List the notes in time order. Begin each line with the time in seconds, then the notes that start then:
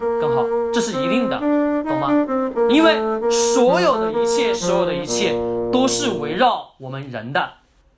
0.00 A#3
0.92 C4
1.39 D4
1.84 D#4
2.06 D4
2.26 C4
2.54 A#3
2.77 A3
3.20 A#3
3.66 F3
3.91 A3
4.11 A#3
4.60 F3
5.05 A#2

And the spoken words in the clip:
更好，这是一定的，懂吗？因为。所有的一切，所有的一切都是围绕我们人的，